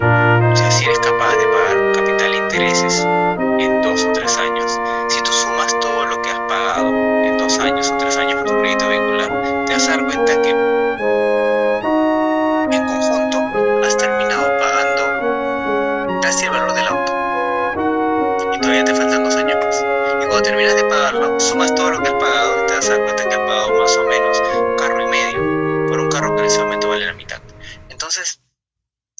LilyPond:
<<
  \new Staff \with { instrumentName = "trumpet" } { \time 4/4 \tempo 4 = 71 ais'8 c''8 d''4 dis''4 f''4 | dis''4 d''2. | dis''4 f''4 dis''4 f''4 | g''4 gis''4 ais''4 gis''4~ |
gis''8 fis''8 f''4 fis''4 ais''4 | gis''4 fis''2 f''4 | dis''4 fis''4 f''4 dis''4 | f''8 dis''8 cis''2 c''4 | }
  \new Staff \with { instrumentName = "horn" } { \time 4/4 f'4 ais'2 a'4 | g'8 a'8 ais'2. | gis'1 | ais'4 c''4 dis''2 |
c''4 cis''2.~ | cis''8 b'8 ais'4 dis''4. cis''8 | c''4 ais'4 gis'8 ais'8 c''4~ | c''2 ais'4 gis'4 | }
  \new Staff \with { instrumentName = "trombone" } { \time 4/4 d'8 dis'8 f'4 g'4 c'8 d'8 | dis'4 f'2. | dis'4 cis'4 c'4 cis'4~ | cis'4 dis'4 fis'4 dis'4 |
gis'2 cis'4. dis'8 | f'4 fis'4 gis'2~ | gis'4 cis'8 dis'8 f'8 g'8 gis'8 fis'8 | f'2 g'4 dis'4 | }
  \new Staff \with { instrumentName = "tuba" } { \time 4/4 ais,4 ais8 a8 g4 f4 | c'4 ais2. | c'4 cis'4 gis4 cis'8 c'8 | ais4 gis4 dis'4 c'4 |
gis4 cis'4 ais8 gis8 fis4 | cis'4 dis'8 cis'8 c'4 cis'4 | gis4 ais8 c'8 cis'4 gis4 | a4 ais4 dis4 gis4 | }
>>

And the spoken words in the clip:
o sea, si eres capaz de pagar capital e intereses en dos o tres años, si tú sumas todo lo que has pagado en dos años o tres años por tu crédito vehicular, te vas a dar cuenta que en conjunto has terminado pagando casi el valor del auto y todavía te faltan dos años más. Y cuando terminas de pagarlo, sumas todo lo que has pagado y te vas a dar cuenta que has pagado más o menos carro y medio por un carro que en ese momento vale la mitad. Entonces,